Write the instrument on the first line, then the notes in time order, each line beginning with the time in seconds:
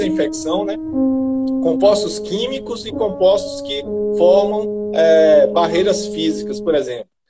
tuba
0.00 D#4
0.92 C4
1.89 G#3
2.92 C#4
3.84 G#3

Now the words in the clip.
a infecção, né? compostos químicos e compostos que formam é, barreiras físicas, por exemplo.